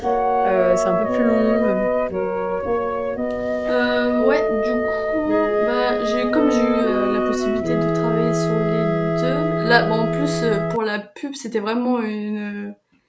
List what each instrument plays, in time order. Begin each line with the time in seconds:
0.00 tuba A#3, clarinet F#4, saxophone C#5, flute F#5
0.53 flute E5
1.04 tuba B3, flute D#5
1.59 saxophone B4
2.09 tuba F#3, saxophone A#4, flute C#5
2.64 tuba A#3, saxophone C#5
3.16 tuba B3, saxophone B4, flute D#5
4.18 tuba A3
5.25 tuba G#3, clarinet G#4
6.30 tuba B3, clarinet A4
6.83 clarinet F#4
7.39 flute E5
7.61 tuba E3, clarinet G#4